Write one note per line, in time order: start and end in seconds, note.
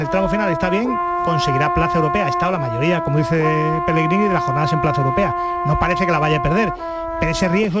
0.00 0.85 E4
0.86 2.53 F4
2.53 3.38 E4
3.42 6.78 F4
6.78 7.62 E4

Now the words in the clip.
el tramo final está bien, conseguirá plaza europea. Ha estado la mayoría, como dice Pellegrini, de las jornadas en plaza europea. No parece que la vaya a perder, pero ese riesgo